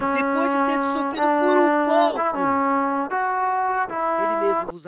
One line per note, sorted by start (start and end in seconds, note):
0.00 1.17 C#4
1.17 2.14 D4
2.16 2.34 E4
2.34 3.10 C#4
3.10 3.88 F#4
3.88 4.66 E4